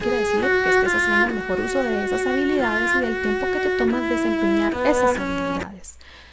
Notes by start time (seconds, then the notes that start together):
0.00 G#4
0.42 F#4
0.85 F4
1.30 F#4
2.60 F4
3.02 F#4
3.90 E4
4.72 B3
5.17 C#4